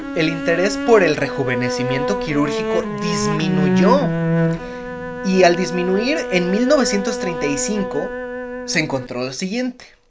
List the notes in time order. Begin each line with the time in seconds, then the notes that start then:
0.00 C#4
1.16 B3
2.28 A3
2.83 G#3
3.41 F#3
3.99 E3
4.57 B3